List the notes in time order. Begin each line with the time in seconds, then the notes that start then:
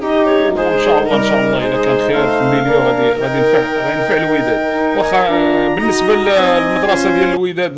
0.00 D#4 G4 D#5
0.25 C#5
0.54 G#3 G#4 C5
1.05 G3 A#4
1.58 G#3 G#4 C5
2.11 A3 C5 F5
2.62 A#3 D4 A#4
3.16 D#3 D#4 G5
4.73 D#4
5.02 G#5
5.27 D4 F4 A#5
5.78 D#4 F#4 D#5
6.34 C4 D#4 G#5
6.84 C#4 F4 C5